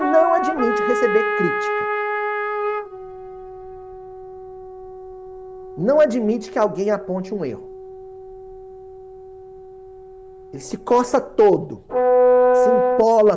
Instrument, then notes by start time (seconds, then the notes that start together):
trombone
0.00 F#4
0.58 G#4
2.84 F#4
11.91 B3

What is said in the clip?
não admite receber crítica. Não admite que alguém aponte um erro. Ele se coça todo, se empola